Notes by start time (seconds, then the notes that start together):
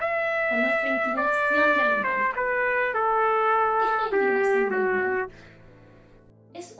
0.00 E5
1.16 D5
2.03 C5
2.36 B4
2.93 A4
4.11 G4
4.70 F#4